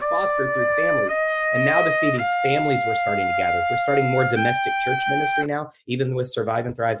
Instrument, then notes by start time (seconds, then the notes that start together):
trumpet
0.00 D5
1.08 D#5
2.18 F5
4.35 G5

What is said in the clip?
fostered through families. And now to see these families we're starting to gather. We're starting more domestic church ministry now, even with Survive and Thrive.